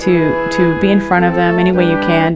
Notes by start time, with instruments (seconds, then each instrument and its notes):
0.00 bassoon E3, clarinet E4, oboe G#4, flute B4
1.14 bassoon F3, clarinet C4, oboe A4, flute A4
1.45 clarinet A3
1.72 bassoon G3, clarinet D4, oboe G4, flute B4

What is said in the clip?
to to be in front of them any way you can